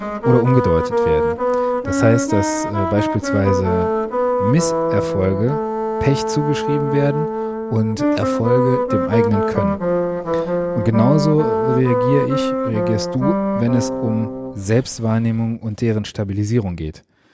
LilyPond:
\new Staff \with { instrumentName = "bassoon" } { \time 4/4 \tempo 4 = 132 gis8 ais8 b4 ais4 b4 | cis'4 dis'4 e'8 dis'8 cis'8 b8 | a4 b4 e2 | a1~ |
a4. d'8 c'8 b4 c'8 | ais8 a8 g8 f4 e8 f4 | g4 a4 b4 c'4 | f4 g4 c2 | }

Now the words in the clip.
oder umgedeutet werden. Das heißt, dass äh, beispielsweise Misserfolge Pech zugeschrieben werden und Erfolge dem eigenen Können. Und genauso reagiere ich, reagierst du, wenn es um Selbstwahrnehmung und deren Stabilisierung geht.